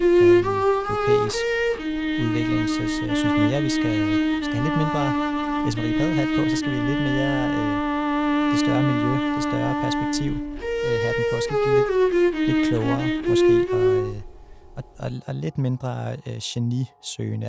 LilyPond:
\new Staff \with { instrumentName = "viola" } { \time 4/4 \tempo 4 = 136 f'4 g'4 gis'4 ais'4 | dis'2. d'4 | dis'2 d'2~ | d'4 dis'2 d'4~ |
d'1~ | d'1 | ais'2 gis'4 fis'8 f'8 | dis'4 cis'8 dis'8 f'4 fis'4 | }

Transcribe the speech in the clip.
af en europæisk udvikling, så, så jeg synes mere, at vi skal, skal have lidt mindre Else Marie hat på, så skal vi lidt mere øh, det større miljø, det større perspektiv øh, hatten på. Så skal vi blive lidt, lidt klogere måske, og, øh, og, og, og lidt mindre øh, genisøgende.